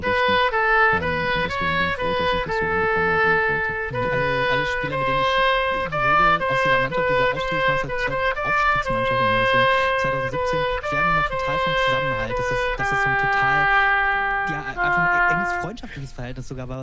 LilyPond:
\new Staff \with { instrumentName = "oboe" } { \time 4/4 \tempo 4 = 122 b'4 a'4 b'4 cis''4 | b'4 a'2. | b'2 c''2 | d''4 c''4 b'4 c''4 |
b'8 c''8 d''4 c''2~ | c''4 b'4 d''4 c''4~ | c''4 b'4 g'2~ | g'2 f'2 | }